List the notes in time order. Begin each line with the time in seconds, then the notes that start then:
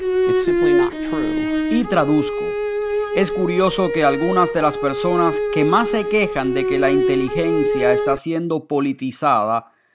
0.00 F#4
0.44 F4
0.92 D#4
1.83 G#4
3.66 A#4
4.56 G#4
6.39 F#4
7.27 G#4